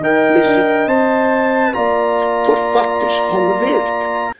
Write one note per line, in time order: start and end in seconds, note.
0.00 0.44 D#4
0.00 0.88 A#4
0.00 1.74 D#5
0.00 0.88 G5
0.45 0.86 D4
0.86 1.73 C4
0.86 1.73 C5
0.86 1.74 A5
1.73 4.33 A#3
1.73 4.33 F4
1.73 4.33 D5
1.73 4.33 A#5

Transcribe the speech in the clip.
med sitt forfatters håndverk